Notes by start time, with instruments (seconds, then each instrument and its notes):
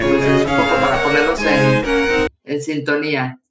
0.00 cello C#3, viola F4, violin G#4 C#5
0.22 viola F#4, violin D#5
0.45 cello C#4, viola G#4, violin C#5 F5
0.68 cello C4
0.92 cello A#3, viola A#4, violin F#5
1.37 cello G#3, viola D#4, violin C5 G#5
1.82 cello A#3, viola C#4, violin A#4 F#5
2.08 cello C4, viola D#4